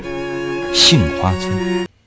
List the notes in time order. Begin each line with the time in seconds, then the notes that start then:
0.00 C#3 F4 C#5 G#5
0.68 C#4
1.25 F#3 F#4 A#5
1.57 F4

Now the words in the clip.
杏花村。